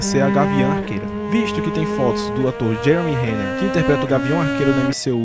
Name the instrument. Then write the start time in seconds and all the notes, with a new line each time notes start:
cello
0.00 G3
0.85 G#3
2.47 A#3
3.27 C4
4.10 C#4